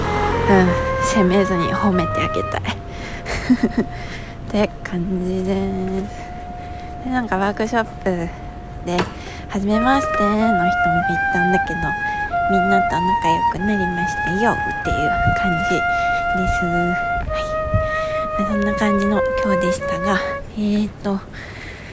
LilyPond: \new Staff \with { instrumentName = "flute" } { \time 4/4 \tempo 4 = 94 gis'8 ais'8 c''4 cis''4 dis''4 | f''1~ | f''1~ | f''2.~ f''16 dis''8.~ |
dis''16 f''4 g''4 gis''4 f''8.~ | f''16 ais''4 gis''2 f''8.~ | f''2. dis''4~ | dis''4 cis''4 c''4 cis''4 | }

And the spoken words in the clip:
うん。責めずに褒めてあげたい。って感じです。でなんかワークショップで「はじめまして」の人もいたんだけどみんなと仲良くなりましたよっていう感じです。はい、まあ、そんな感じの今日でしたがえーと